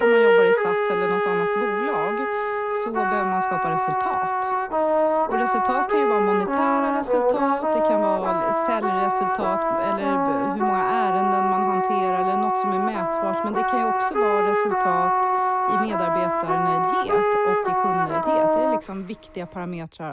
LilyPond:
\new Staff \with { instrumentName = "trombone" } { \time 4/4 \tempo 4 = 102 ais'4 gis'2.~ | gis'4 fis'2. | dis'4 fis'4 gis'4 cis'4 | b8 cis'8 dis'4 e'4 fis'4 |
e'4 cis'4 fis'2~ | fis'2 e'4 fis'4 | gis'4 fis'2 e'4 | fis'4 gis'4 fis'8. e'16 dis'4 | }